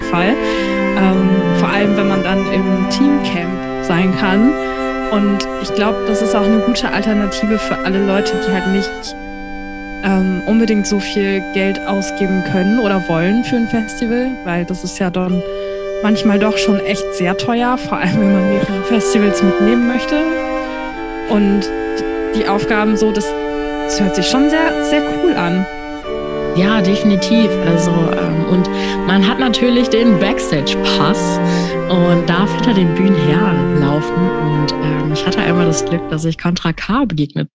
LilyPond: <<
  \new Staff \with { instrumentName = "violin" } { \time 4/4 \tempo 4 = 53 c''4 d''2 e''4~ | e''4 d''4 e''4 fis''4 | g''1~ | g''4. d''2 g''8~ |
g''1~ | g''8 fis''2~ fis''8 d''4~ | d''4 ais'4 c''4 ais'4 | c''8 ais'8 a'4 ais'4 g'4 | }
  \new Staff \with { instrumentName = "violin" } { \time 4/4 e'4 a'8 f'8 g'2~ | g'2. a'4 | b'1~ | b'1 |
c''8 d''4 c''8. ais'16 a'4.~ | a'2. fis'4 | a'4 g'4. fis'8 g'4~ | g'4 f'2. | }
  \new Staff \with { instrumentName = "viola" } { \time 4/4 c'2 b4 c'4~ | c'4 g4 c'2 | d'1~ | d'4. g'2 d'8~ |
d'8 g'8 f'8 dis'4 e'4.~ | e'8 d'2~ d'8 a4 | d'2 c'4 d'4 | c'2 ais8 c'8 d'4 | }
  \new Staff \with { instrumentName = "cello" } { \time 4/4 a8 g8 f8 d8 g4 c4 | c'4 b4 c'4 a4 | g1~ | g1 |
a8 b4 c'4 cis'4.~ | cis'8 d'2~ d'8 d4 | fis4 g4 a4 g8 f8 | e4 f4 d4 ais,4 | }
>>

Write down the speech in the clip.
Fall. Ähm, vor allem, wenn man dann im Teamcamp sein kann. Und ich glaube, das ist auch eine gute Alternative für alle Leute, die halt nicht ähm, unbedingt so viel Geld ausgeben können oder wollen für ein Festival, weil das ist ja dann manchmal doch schon echt sehr teuer, vor allem wenn man mehrere Festivals mitnehmen möchte. Und die Aufgaben so, das das hört sich schon sehr, sehr cool an. Ja, definitiv. Also, ähm, und man hat natürlich den Backstage-Pass und darf hinter den Bühnen herlaufen. Und ähm, ich hatte einmal das Glück, dass ich Contra K begegnet